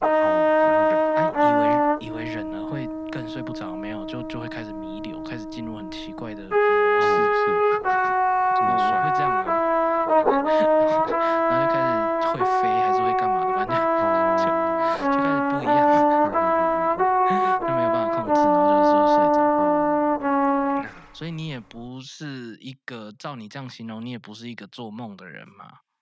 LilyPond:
\new Staff \with { instrumentName = "trombone" } { \time 4/4 \tempo 4 = 92 dis'2 d'4 dis'4~ | dis'1~ | dis'2 gis'2 | fis'2~ fis'8 e'4 dis'16 cis'16 |
dis'4 e'2 fis'4~ | fis'4 e'2 cis'4 | d'4 e'4 fis'4 e'4 | d'2. cis'4 | }